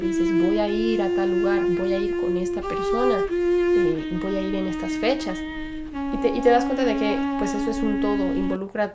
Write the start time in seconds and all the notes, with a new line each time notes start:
0.01 E4
0.66 F4
2.62 G4
3.29 F4
3.96 D#4
5.92 C#4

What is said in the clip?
dices, voy a ir a tal lugar, voy a ir con esta persona, eh, voy a ir en estas fechas. Y te, y te, das cuenta de que pues eso es un todo, involucra